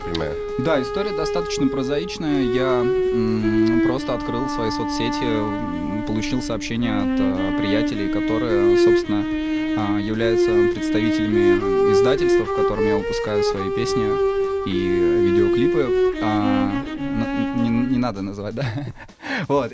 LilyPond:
\new Staff \with { instrumentName = "viola" } { \time 4/4 \tempo 4 = 106 gis'1 | fis'2 e'4 d'4~ | d'1 | c'4 d'4 dis'4 f'4 |
dis'2 f'4 dis'4 | f'8 g'4 f'8 g'8 a'8 ais'8 gis'8 | g'2 f'2 | fis'8 dis'8 c'8 cis'16 dis'16 cis'2 | }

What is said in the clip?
понимаю? Да, история достаточно прозаичная. Я м, просто открыл свои соцсети, получил сообщения от а, приятелей, которые, собственно, а, являются представителями издательства, в котором я выпускаю свои песни и видеоклипы. А, н- не, не надо называть, да? Вот,